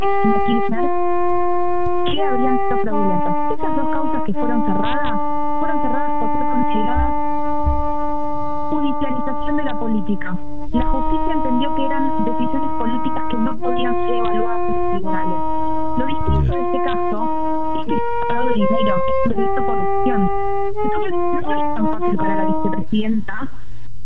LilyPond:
\new Staff \with { instrumentName = "saxophone" } { \time 4/4 \tempo 4 = 84 g'4 f'2 g'4 | d'4 dis'4 d'2~ | d'1~ | d'2. dis'4~ |
dis'2. f'4~ | f'4 dis'2 f'4 | dis'4 ais'4 c''4 g'4~ | g'4 gis'8 f'8 d'8 dis'16 f'16 dis'4 | }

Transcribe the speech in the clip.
Cristina Kirchner que habrían sido fraudulentas. Esas dos causas que fueron cerradas fueron cerradas por ser consideradas judicialización de la política. La justicia entendió que eran decisiones políticas que no podían ser evaluadas en los tribunales. Lo distinto de este caso es que se ha de dinero, es un delito de corrupción. Entonces, no es tan fácil para la vicepresidenta